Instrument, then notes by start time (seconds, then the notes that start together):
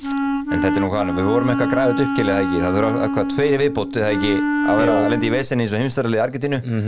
clarinet
0.00 C#4
0.43 D4
0.90 C#4
4.06 D4